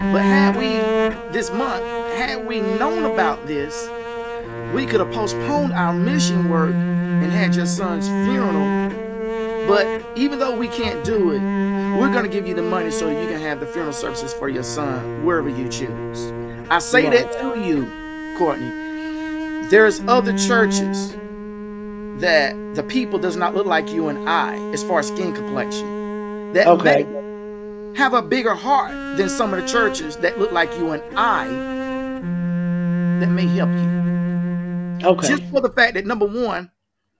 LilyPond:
\new Staff \with { instrumentName = "cello" } { \time 4/4 \tempo 4 = 54 g8 a8 ais4 a4 ais4 | ais,4 f2 g4 | a4 ais4 g4 a4 | ais4 ais,2 ais4 |
dis'2 g4 gis4~ | gis1~ | gis2 cis'8 c'8 ais4 | c'4 f2. | }